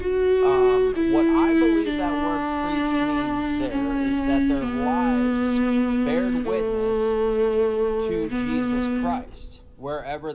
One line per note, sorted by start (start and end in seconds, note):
0.00 0.92 F#4
0.96 1.85 E4
1.85 3.70 D4
3.70 4.61 C#4
4.61 6.44 B3
6.44 8.29 A3
8.30 9.22 B3